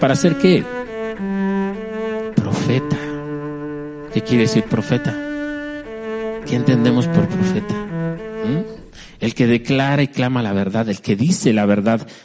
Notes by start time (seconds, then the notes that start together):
0.00 C#4
0.61 B3
0.86 A3
1.18 G3
1.74 A3
2.35 D3
4.09 A3
4.68 D4
5.84 A3
6.44 D3
6.99 E3
7.27 F#3
7.59 G#3
7.89 E3
8.17 A3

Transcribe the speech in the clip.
para ser qué? Profeta. ¿Qué quiere decir profeta? ¿Qué entendemos por profeta? ¿Mm? El que declara y clama la verdad, el que dice la verdad